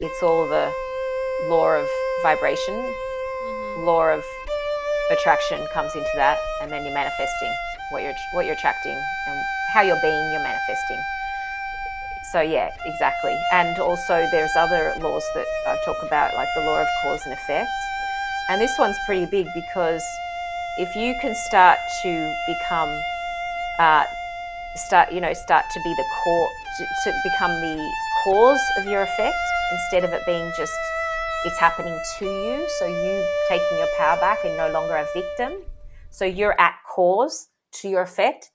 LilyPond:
\new Staff \with { instrumentName = "violin" } { \time 4/4 \tempo 4 = 54 c''1 | d''4 dis''4 f''4 g''4~ | g''2.~ g''8 f''8~ | f''8 g''4 dis''4 f''4 g''8~ |
g''4. f''2~ f''8~ | f''2. a''4 | g''4 a''8 g''8 f''4 e''4~ | e''4 d''2. | }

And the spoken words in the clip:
It's all the law of vibration, mm-hmm. law of attraction comes into that, and then you're manifesting what you're what you're attracting and how you're being, you're manifesting. So yeah, exactly. And also there's other laws that I've talked about, like the law of cause and effect and this one's pretty big because if you can start to become, uh, start, you know, start to be the core, to, to become the cause of your effect instead of it being just it's happening to you. So you taking your power back and no longer a victim. So you're at cause to your effect.